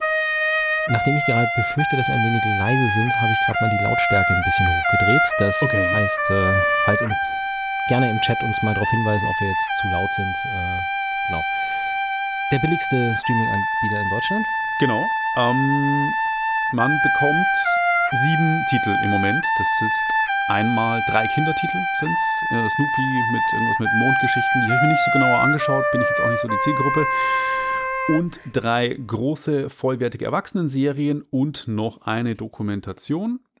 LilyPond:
\new Staff \with { instrumentName = "trumpet" } { \time 4/4 \tempo 4 = 68 dis''4 f''4 g''4 gis''8 g''8 | f''4 g''8 f''8 dis''4 d''4 | g''2 a''4 g''4~ | g''2. a''4~ |
a''2. g''4 | f''8 g''4. a''4 g''4~ | g''4 a''2 g''4 | f''4 d''4 c''2 | }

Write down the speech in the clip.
Nachdem ich gerade befürchte, dass wir ein wenig leise sind, habe ich gerade mal die Lautstärke ein bisschen hochgedreht. Das okay. heißt, äh, falls im, gerne im Chat uns mal darauf hinweisen, ob wir jetzt zu laut sind. Äh, genau. Der billigste Streaming-Anbieter in Deutschland? Genau. Ähm, man bekommt sieben Titel im Moment. Das ist einmal drei Kindertitel sind es. Äh, Snoopy mit irgendwas mit Mondgeschichten, die habe ich mir nicht so genauer angeschaut, bin ich jetzt auch nicht so die Zielgruppe. Und drei große, vollwertige Erwachsenenserien und noch eine Dokumentation.